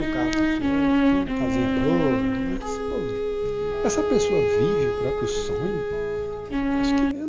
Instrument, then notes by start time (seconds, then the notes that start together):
viola
0.00 D#4
0.60 C#4
1.27 C4
2.61 G#4
6.50 C#4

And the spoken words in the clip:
um carro que quer, tem uma casinha boa, mas, pô, essa pessoa vive o próprio sonho? Acho que eu